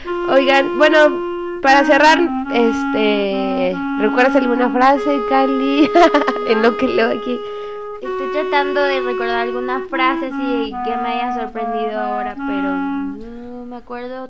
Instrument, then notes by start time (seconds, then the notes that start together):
clarinet
0.04 F4
1.64 D#4
2.04 C#4
2.25 C4
2.43 C#4
3.29 C4
3.69 C#4
4.92 G#4
8.02 F#4
9.89 E4
10.26 C#4
10.68 B3
11.53 A#3
11.91 B3
12.35 C#4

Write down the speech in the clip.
Oigan, bueno, para cerrar, este, ¿recuerdas alguna frase, Cali? en lo que leo aquí. Estoy tratando de recordar alguna frase así que me haya sorprendido ahora, pero no me acuerdo.